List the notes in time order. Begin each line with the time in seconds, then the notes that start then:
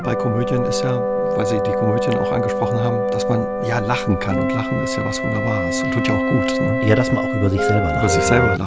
0.00 G3 B3 G4 D5
4.28 C4 E5
7.52 G#3 G#4 F5
8.05 G3 A#4